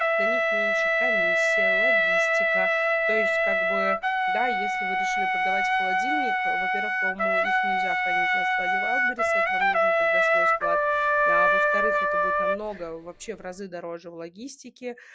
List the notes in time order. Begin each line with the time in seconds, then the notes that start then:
0.00 E5
4.02 F#5
7.18 E5
7.44 F#5
9.18 E5
9.46 F#5
9.60 G5
9.74 E5
10.61 D5